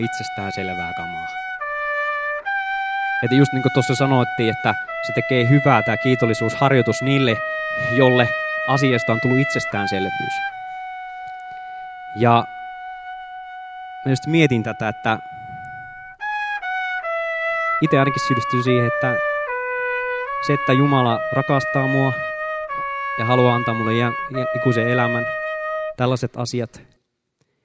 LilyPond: \new Staff \with { instrumentName = "trumpet" } { \time 4/4 \tempo 4 = 74 fis''2 d''4 g''4 | fis''2 e''2~ | e''4 dis''2 e''4 | g''4 fis''2.~ |
fis''1 | gis''8 fis''8 e''4 cis''4 d''4 | b'4 cis''4 dis''2 | cis''2 dis''2 | }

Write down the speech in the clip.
itsestään selvää kamaa. Että just niin kuin tuossa sanoittiin, että se tekee hyvää tämä kiitollisuusharjoitus niille, jolle asiasta on tullut itsestäänselvyys. Ja mä just mietin tätä, että itse ainakin syyllistyy siihen, että se, että Jumala rakastaa mua ja haluaa antaa mulle ikuisen elämän, tällaiset asiat,